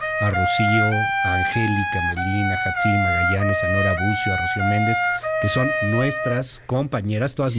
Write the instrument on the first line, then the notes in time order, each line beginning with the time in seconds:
trumpet
0.00 D#5
0.33 F5
0.91 G5
1.52 G#5
2.16 F#5
2.75 F5
3.38 D#5
3.97 F#5
4.58 F5
5.22 D#5